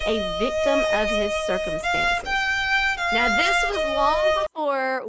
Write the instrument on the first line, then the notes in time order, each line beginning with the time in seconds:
violin
0.00 D#5
1.82 F5
2.25 G5
2.97 F5
3.73 D#5